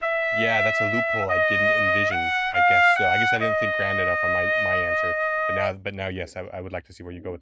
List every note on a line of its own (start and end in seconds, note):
0.01 1.28 E5
1.28 2.10 D#5
2.10 2.53 F#5
2.54 2.96 F5
2.96 3.38 F#5
3.40 5.71 D#5